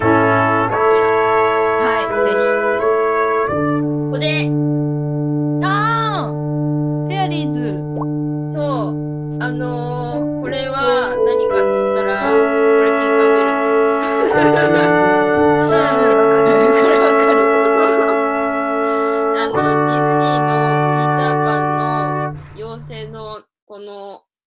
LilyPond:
<<
  \new Staff \with { instrumentName = "trumpet" } { \time 4/4 \tempo 4 = 86 a'4 cis''2 b'4 | cis''4 d''8 fis''2~ fis''8~ | fis''1~ | fis''1~ |
fis''8 e''2.~ e''8~ | e''8 fis''2 e''4.~ | e''1 | d''1 | }
  \new Staff \with { instrumentName = "horn" } { \time 4/4 e'4 a'2 b'4 | a'1~ | a'1~ | a'2.~ a'8 b'8~ |
b'4. a'2~ a'8~ | a'1~ | a'1~ | a'1 | }
  \new Staff \with { instrumentName = "trombone" } { \time 4/4 cis'4 e'2.~ | e'4 d'2.~ | d'1~ | d'1~ |
d'4. cis'2~ cis'8~ | cis'8 d'2 cis'4.~ | cis'1 | fis'1 | }
  \new Staff \with { instrumentName = "tuba" } { \time 4/4 a,4 a2 gis4 | a4 d2.~ | d1~ | d2~ d8 d'8 cis'8 b8 |
a8 g4 a2~ a8~ | a8 d8 e8 fis8 d8 a4.~ | a1 | d1 | }
>>